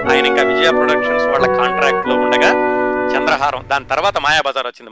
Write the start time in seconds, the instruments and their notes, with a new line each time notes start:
0.00 tuba A#3, trombone C#4, horn F#4, trumpet F#5
0.37 trumpet E5
0.69 tuba B3, trombone D4, trumpet D5
1.03 trombone E4, horn B4
1.38 tuba F#3, trombone F#4, trumpet C#5
1.73 horn A#4
2.03 tuba B3, trombone D4, horn F#4, trumpet B4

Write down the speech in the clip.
ఆయన ఇంకా విజయ ప్రొడక్షన్స్ వాళ్ళ కాంట్రాక్ట్లో ఉండగా చంద్రహారం. దాని తర్వాత మాయాబజార్ వచ్చింది.